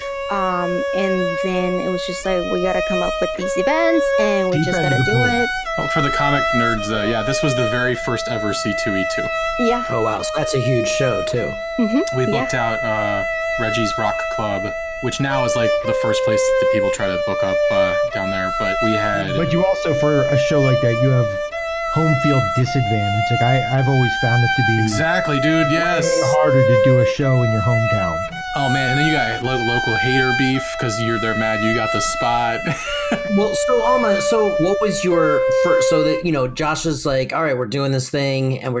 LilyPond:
\new Staff \with { instrumentName = "violin" } { \time 4/4 \tempo 4 = 53 cis''2 dis''4 cis''4 | fis''4 e''4 dis''4 e''4~ | e''4 dis''4 e''2~ | e''4. d''8 c''4 d''4 |
e''4 d''2 e''4 | f''4 g''4 e''4 c''4 | e''4 fis''4 g''4 e''4~ | e''4 d''2 c''4 | }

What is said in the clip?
Um, and then it was just like we gotta come up with these events, and we Deep just gotta do pool. it. Oh, for the comic nerds, uh, yeah, this was the very first ever C2E2. Yeah. Oh wow, so that's a huge show too. hmm We Yeah. booked out uh, Reggie's Rock Club, which now is like the first place that people try to book up uh, down there. But we had, But you also, for a show like that, you have home field disadvantage. Like I, I've always found it to be exactly, dude. Yes, harder to do a show in your hometown. Oh man, and then you got lo- local hater beef because you're they're mad you got the spot. well, so Alma, so what was your first? So that you know, Josh is like, all right, we're doing this thing and we're